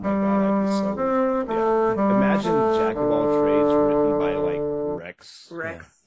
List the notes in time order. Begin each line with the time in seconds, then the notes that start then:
0.02 G3
0.96 C4
1.47 A3
1.95 G3
2.42 A3
2.94 D3